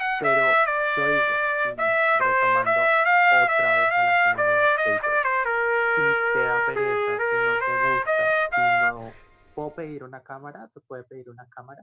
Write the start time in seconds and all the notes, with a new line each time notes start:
0.00 F#5
0.23 E5
0.66 D5
1.78 E5
2.20 C5
2.65 E5
3.05 F5
3.48 E5
3.90 F5
4.37 D5
4.77 D#5
5.02 D5
5.24 C5
5.45 A#4
6.75 G#4
7.18 A#4
7.60 C5
8.06 D#5
8.51 F5